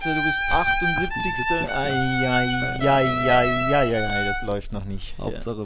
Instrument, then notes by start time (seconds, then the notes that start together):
violin
0.00 G5
1.10 A5
1.67 F#5
2.80 E5
3.93 F#5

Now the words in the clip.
Du bist 78. 78. Ai, ai, ai, ai, ai, ai, das läuft noch nicht. Hauptsache ja.